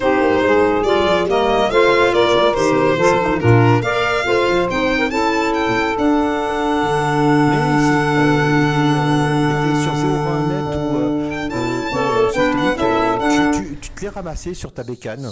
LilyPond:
<<
  \new Staff \with { instrumentName = "violin" } { \time 4/4 \tempo 4 = 141 c''2 d''4 dis''4 | f''4 d''4 c''2 | ais'4 f''2 g''4 | a''4 g''4 fis''2~ |
fis''1~ | fis''1~ | fis''2~ fis''8 g''8 a''4~ | a''4 g''8 fis''8 e''4 fis''4 | }
  \new Staff \with { instrumentName = "saxophone" } { \time 4/4 g'4 gis'2 ais'4 | c''4 ais'2 a'4 | f'4 d''4 c''4.~ c''16 ais'16 | a'1~ |
a'1~ | a'1~ | a'1 | cis''4 b'4 a'2 | }
  \new Staff \with { instrumentName = "clarinet" } { \time 4/4 dis'2 f'4 ais4 | f'2 g'4 f'8 dis'8 | d'4 ais'4 f'4 dis'4 | e'2 d'2~ |
d'1~ | d'1~ | d'2. e'4 | a'4 d'4 e'4 d'4 | }
  \new Staff \with { instrumentName = "tuba" } { \time 4/4 c'8 ais8 gis4 g8 f8 g4 | a4 ais4 dis4 f4 | ais,4 ais4 a8 f8 c'4 | cis'2 d'2 |
d1~ | d1~ | d4 d'2 cis'4 | b8 a8 b4 cis'4 d'4 | }
>>